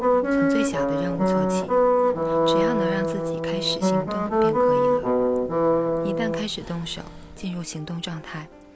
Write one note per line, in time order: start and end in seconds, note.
0.00 0.22 B3
0.22 0.69 C#4
0.72 1.18 C#3
1.18 1.65 F#3
1.67 2.14 B3
2.14 3.80 E3
3.80 4.04 F#3
4.06 4.29 G#3
4.29 4.52 A3
4.52 4.99 B3
5.02 5.48 B2
5.48 6.43 E3